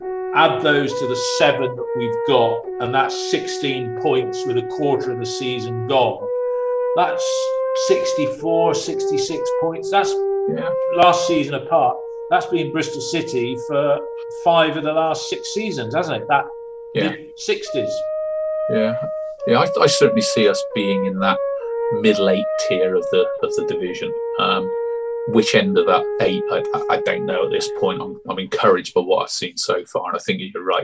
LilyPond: \new Staff \with { instrumentName = "horn" } { \time 4/4 \tempo 4 = 68 fis'4 b'4 ais'4 fis'4~ | fis'2. b'4 | c''4. a'8 g'8 b'8 g'4 | c''4 ais'2.~ |
ais'1 | dis''2 cis''4. b'8 | cis''8 ais'8 dis''4 cis''8 gis'8 ais'4~ | ais'4 gis'2. | }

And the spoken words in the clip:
add those to the seven that we've got, and that's 16 points with a quarter of the season gone. That's 64, 66 points. That's yeah. last season apart. That's been Bristol City for five of the last six seasons, hasn't it? That yeah. 60s. Yeah. Yeah, I, I, certainly see us being in that middle eight tier of the of the division. Um, which end of that eight, I, I don't know at this point. I'm, I'm encouraged by what I've seen so far, and I think you're right.